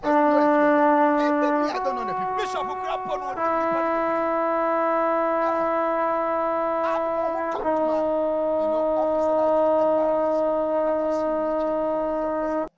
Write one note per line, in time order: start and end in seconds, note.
0.03 1.72 D4
1.72 3.36 F#4
3.36 7.58 E4
7.62 12.68 D#4